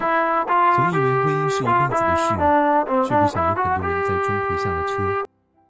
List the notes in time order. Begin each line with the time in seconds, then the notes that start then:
0.00 E4
0.48 F4
0.92 G4
1.66 F4
1.91 E4
2.38 D4
2.87 C4
3.09 D4
3.35 E4
3.56 F#4
3.82 G4